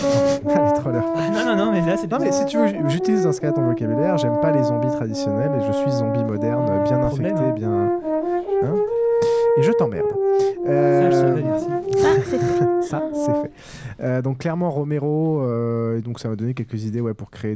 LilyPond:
\new Staff \with { instrumentName = "horn" } { \time 4/4 \tempo 4 = 142 cis'4 d'4 e'2~ | e'4 cis'4 d'8 e'8 fis'4 | e'4 d'2. | cis'2. d'4~ |
d'4 dis'4 f'4 dis'8 f'8 | g'8 gis'8 ais'2~ ais'8 gis'8 | g'4 f'2 dis'8 f'8 | g'4 f'4. dis'8 d'4 | }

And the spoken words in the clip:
les trollers. Ah, Non, non, non, mais là, c'est Non mais si tu veux, j'utilise dans ce cas ton vocabulaire. J'aime pas les zombies traditionnels et je suis zombie moderne, bien problème, infecté, hein. bien. Hein et je t'emmerde. Ça, je Euh, savais, merci. Ça, c'est fait. ça, c'est fait. Euh, donc clairement Romero, euh, et donc ça m'a donné quelques idées ouais, pour créer